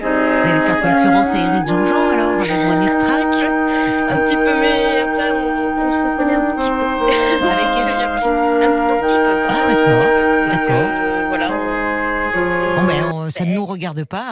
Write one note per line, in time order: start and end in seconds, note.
0.00 0.78 C4
0.00 0.80 D#4
0.00 1.64 G#4
0.00 0.83 D#5
0.78 1.60 C#4
0.78 1.21 C#4
0.78 1.24 F5
1.24 1.65 D#4
1.24 1.62 F#5
1.62 2.47 D4
1.62 2.47 F4
1.62 6.56 A#4
1.62 2.45 G#5
2.47 4.10 D#4
2.47 8.23 D#4
2.47 7.39 G5
4.10 5.74 D#3
5.75 6.16 D#4
6.16 6.55 D4
6.55 6.97 C4
6.55 8.20 C5
6.99 7.39 A#3
7.39 8.21 G#3
7.39 9.02 F5
8.21 8.98 A#3
8.21 9.01 D4
8.21 11.49 A#4
8.98 11.45 D#3
8.98 12.29 D#4
8.98 11.48 G5
11.48 12.30 G#3
11.48 13.11 G#4
11.48 12.30 C5
12.31 13.11 F3
12.31 13.11 F4
12.31 13.11 C#5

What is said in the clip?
euh, Vous allez faire voilà, concurrence à Eric Jean-Jean alors avec bonus Un track petit peu, un petit peu, mais après on, on se connaît un petit peu. avec Donc, Eric. pas- Un tout petit peu, vraiment Ah, d'accord, d'accord. euh, voilà, on, Oh, mais on- ça ne nous regarde pas.